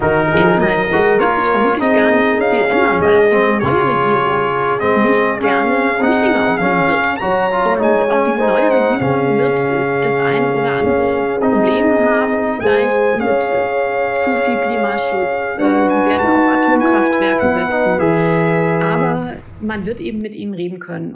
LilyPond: <<
  \new Staff \with { instrumentName = "trumpet" } { \time 4/4 \tempo 4 = 100 ais'4 dis''4 cis''4 dis''4 | f''4 dis''4 cis''2 | dis''4 f''4 fis''4 f''4 | ais''4 gis''4. fis''8 f''4~ |
f''2. dis''4~ | dis''4 gis''4 f''2~ | f''2 fis''8 gis''8 a''4 | gis''4 fis''4 e''2 | }
  \new Staff \with { instrumentName = "horn" } { \time 4/4 fis'8 gis'8 ais'2 gis'4~ | gis'1~ | gis'1 | cis''2 c''4 gis'4~ |
gis'1~ | gis'4 c''4 cis''2~ | cis''2 b'2~ | b'1 | }
  \new Staff \with { instrumentName = "trombone" } { \time 4/4 dis'4. fis'8 f'4 dis'4~ | dis'8 cis'4 c'8 f'2 | c'4 cis'4 dis'4 cis'4 | fis'8 f'8 dis'8 cis'8 dis'4 cis'4~ |
cis'2. dis'4~ | dis'4 gis'2.~ | gis'2 fis'2~ | fis'8 e'4 dis'8 gis'2 | }
  \new Staff \with { instrumentName = "tuba" } { \time 4/4 dis8 f8 fis8 gis8 ais4 c'4 | cis'4 gis4 cis2 | gis4 cis'4 c'4 cis'4 | fis4 gis2 cis4~ |
cis2 cis'4 c'4~ | c'4 gis4 cis'2~ | cis'2 d'4 dis'4 | e'4 b4 e2 | }
>>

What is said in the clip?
Inhaltlich wird sich vermutlich gar nicht so viel ändern, weil auch diese neue Regierung nicht gerne Flüchtlinge aufnehmen wird. Und auch diese neue Regierung wird das ein oder andere Problem haben, vielleicht mit zu viel Klimaschutz. Äh, sie werden auf Atomkraftwerke setzen. Aber man wird eben mit ihnen reden können.